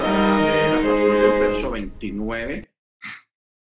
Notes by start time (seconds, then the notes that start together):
0.00 G3 D#4 A#4 D#5
0.40 D#3
0.80 G#3 G#4 C5